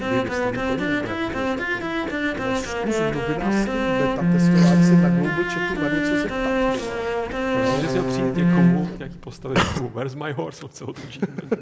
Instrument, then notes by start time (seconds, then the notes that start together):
cello
0.00 C4
0.28 B3
0.55 C4
0.78 D4
1.06 E4
1.33 C4
1.58 F4
1.81 E4
2.10 D4
2.38 C4
2.65 A#3
2.87 A3
3.14 A#3
3.42 G3
3.66 C4
4.20 F3
5.24 F4
5.76 D4
6.29 C4
6.78 A#3
7.32 C4
7.82 C3
8.34 F3